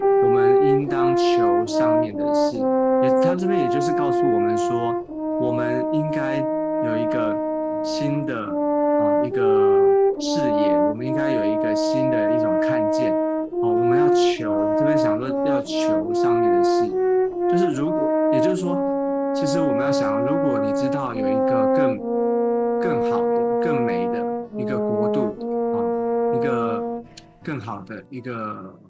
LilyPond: \new Staff \with { instrumentName = "horn" } { \time 4/4 \tempo 4 = 71 g'4 f'4 dis'8 d'8 c'4 | f'2 dis'2~ | dis'2 d'4 g'4 | d'4 dis'2. |
f'4 dis'4 cis'8 dis'8 f'4 | fis'8 f'8 dis'4 cis'2~ | cis'4 c'4 ais2~ | ais4 gis4 ais2 | }